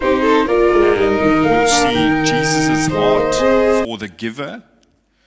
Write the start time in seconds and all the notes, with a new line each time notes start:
0.00 C4 D#4 G4 C5
0.21 A4
0.46 A#3 F4 A#4 D5
0.72 G#3
0.95 G3 D#4 D#5
1.21 D#3
1.43 A#3 F5
1.70 D4
1.92 D#3 D#4 G5
2.89 G#3 C5 D#5
3.16 A#3
3.37 C4 G#4